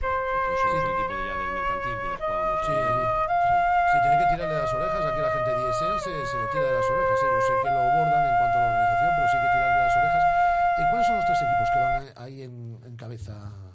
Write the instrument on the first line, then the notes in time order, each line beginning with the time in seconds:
flute
0.01 C5
1.08 C#5
2.19 D#5
3.27 F5
4.39 D#5
6.01 C#5
6.55 C5
7.64 F5